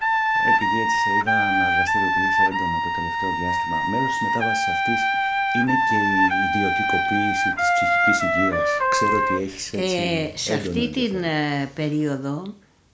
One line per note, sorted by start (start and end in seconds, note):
0.00 0.60 A5
0.60 1.23 A#5
1.26 1.86 G5
1.86 2.49 A5
2.51 4.40 A#5
4.40 5.66 G5
5.67 6.30 A5
6.30 7.56 G5
7.56 8.19 F5
8.19 8.51 E5
8.51 8.80 D5
8.80 9.43 C5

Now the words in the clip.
επειδή έτσι σε είδα να δραστηριοποιήσει έντονα το τελευταίο διάστημα, μέρος της μετάβασης αυτής είναι και η ιδιωτικοποίηση της ψυχικής υγείας. Ξέρω ότι έχεις έτσι ε, Σε αυτή την ε, περίοδο